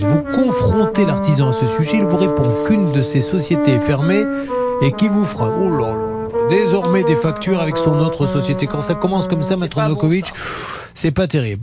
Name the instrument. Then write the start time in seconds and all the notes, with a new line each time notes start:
bassoon
0.00 D4
0.23 C#4
0.46 B3
0.68 A3
0.92 G3
1.38 A3
1.83 D3
3.50 D4
3.98 C#4
4.47 B3
4.90 G#3
5.35 A3
6.32 A#3
6.80 B3
7.00 A#3
7.24 G#3
7.45 F#3
7.69 E3
8.20 F#3
8.64 G#3
9.12 F#3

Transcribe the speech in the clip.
Vous confrontez l'artisan à ce sujet, il vous répond qu'une de ces sociétés est fermée et qu'il vous fera oh là là là là, désormais des factures avec son autre société. Quand ça commence comme ça, Maître Novakovic, c'est pas terrible.